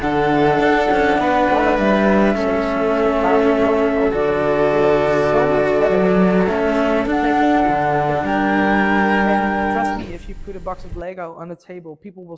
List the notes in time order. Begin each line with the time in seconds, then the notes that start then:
0.00 D3 D4 A4 F#5
0.59 D4
0.91 C#4
1.18 B3 B4
1.50 A3
1.78 G3 E5
2.35 A3 C#4 A4
4.11 D3 F#4 D5
5.89 F#3
6.46 A3 C#4 E5
7.05 D4 F#5
7.67 D3
8.23 G3 A#4 G5